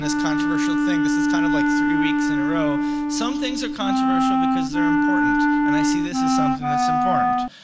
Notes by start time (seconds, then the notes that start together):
0.00 D4
3.78 C4
4.70 D4
6.10 C4
6.58 B3